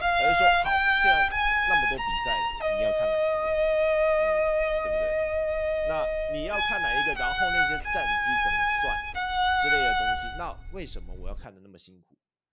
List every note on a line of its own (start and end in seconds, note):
0.00 0.64 F5
0.64 1.29 G5
1.30 1.96 G#5
1.97 2.60 A#5
2.60 6.51 D#5
6.51 7.15 G#5
7.15 7.80 F#5
7.84 9.14 G#5
9.14 10.44 F#5